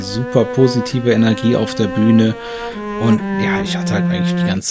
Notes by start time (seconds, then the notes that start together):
0.00 B3
0.91 C4
2.27 A#3
2.73 G#3
3.19 G3
3.64 F3